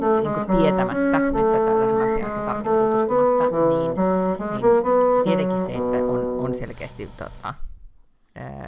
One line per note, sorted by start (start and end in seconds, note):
0.00 0.22 A3
0.23 0.45 G#3
0.47 0.90 F#3
0.90 1.32 C#4
1.32 2.20 A3
2.20 2.63 G#3
2.63 3.07 A3
3.07 3.50 B3
3.50 3.94 E3
3.96 4.38 F#3
4.38 4.60 G#3
4.61 4.82 A#3
4.82 5.24 B3
5.24 5.68 F#3
5.72 6.60 B2